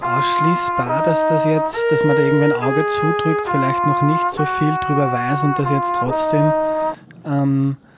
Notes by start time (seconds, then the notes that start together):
0.02 F4
0.87 D#4
1.73 A#4
2.61 G#4
3.46 F4
4.37 F#4
5.63 F4
6.09 D#4